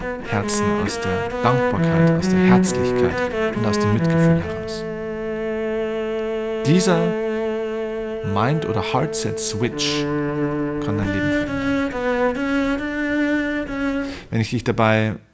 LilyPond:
\new Staff \with { instrumentName = "cello" } { \time 4/4 \tempo 4 = 136 b8 ais8 gis4 ais4 b4 | e4 fis4 b,4 b8 a8 | gis4 e4 a2~ | a1~ |
a1~ | a2 d2~ | d4 d'4 cis'4 b4 | cis'4 d'2 cis'4 | }